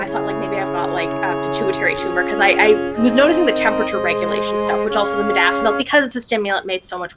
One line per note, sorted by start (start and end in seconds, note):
0.00 1.96 C#3
0.00 1.94 E4
0.00 3.43 G#4
0.00 2.94 C#5
1.98 2.94 C#4
1.98 2.95 F4
2.94 3.91 C4
2.94 3.91 D#4
2.94 4.87 D#5
3.43 3.90 A#4
3.90 4.88 G#3
3.90 5.82 G#4
3.90 4.86 C5
4.86 5.82 C#4
4.86 5.82 C#5
4.86 5.82 F5